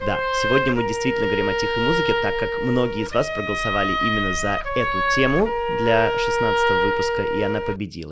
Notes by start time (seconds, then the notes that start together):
0.00 C5
0.75 A#4
3.11 D#5
4.64 C#5
5.44 A#4